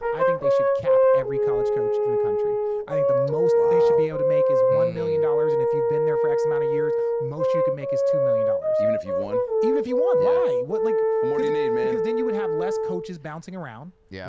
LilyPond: \new Staff \with { instrumentName = "horn" } { \time 4/4 \tempo 4 = 146 ais'8 c''8 cis''4 c''4 gis'4~ | gis'2. cis''4 | ais'2 c''2 | ais'1~ |
ais'2 c''4 cis''4~ | cis''4 dis''4 cis''8 b'8 a'4 | b'2 a'2~ | a'1 | }